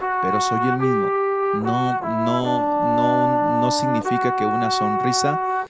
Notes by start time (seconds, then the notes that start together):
0.00 F#4
0.79 G4
1.64 F#4
2.02 E4
2.43 D4
4.04 F#4